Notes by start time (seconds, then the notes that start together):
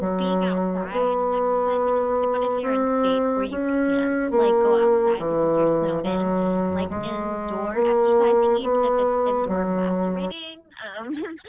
0.00 F#3
0.91 B3
2.61 C4
3.51 C#4
4.31 A#3
5.18 E3
6.03 F#3
6.90 G#3
7.74 A#3
8.63 B3
9.47 F#3